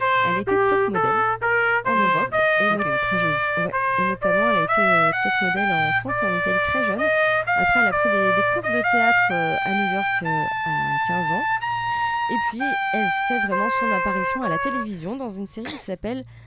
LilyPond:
\new Staff \with { instrumentName = "trumpet" } { \time 4/4 \tempo 4 = 129 c''4 g'4 a'4 ais'4 | c''4 dis''4 d''2 | c''4 d''4 e''4 fis''4 | g''4 d''2 dis''4 |
f''4 d''4. dis''8 f''4 | g''2 a''2~ | a''4 ais''2 g''4~ | g''4 c''2 cis''4 | }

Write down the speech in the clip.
elle était top modèle en Oui, Europe C'est no- qu'elle est très jolie. ouais, et notamment elle a été euh, top modèle en France et en Italie très jeune. Après, elle a pris des, des cours de théâtre euh, à New York euh, à 15 ans. Et puis, elle fait vraiment son apparition à la télévision dans une série qui s'appelle